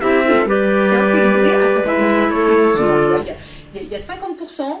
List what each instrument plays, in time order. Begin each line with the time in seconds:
0.00 cello C4, clarinet E4 G4, trumpet E5
0.25 clarinet F4 A4
0.45 cello G3, clarinet G4 B4, trumpet D5
1.85 cello G#3, clarinet E4, trumpet E5
2.29 cello A3, clarinet A4, trumpet C#5
2.74 cello D3, clarinet F4, trumpet D5